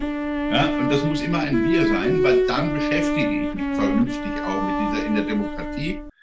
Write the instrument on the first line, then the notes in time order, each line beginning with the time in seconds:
viola
0.00 D4
1.51 E4
2.01 F#4
2.55 D4
3.56 C#4
4.07 D4